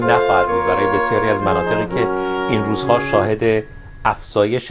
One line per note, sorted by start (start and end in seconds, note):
0.00 0.47 A3
0.00 1.64 F4
0.00 0.48 C5
0.00 0.47 F5
0.47 1.40 A#3
0.47 1.42 A#4
0.47 1.40 C#5
1.40 1.87 F3
1.40 1.89 G#4
1.40 1.87 C5
1.64 1.88 D#4
1.89 2.81 F#3
1.89 3.30 C#4
1.89 3.07 F#4
1.89 2.83 A#4
2.81 3.28 C#3
2.81 3.32 G#4
3.07 3.31 F4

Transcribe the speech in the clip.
نخواهد بود برای بسیاری از مناطقی که این روزها شاهد افزایش